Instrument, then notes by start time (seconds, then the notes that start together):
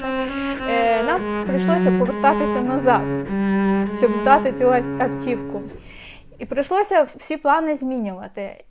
cello
0.00 C4
0.28 C#4
0.58 C4
0.86 A#3
1.18 G#3
1.46 F#3
2.07 G#3
2.65 C#3
3.28 G3
3.86 G#3
4.48 C#3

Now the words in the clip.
так, нам прийшлося повертатися назад, щоб здати цю автівку. І прийшлося всі плани змінювати.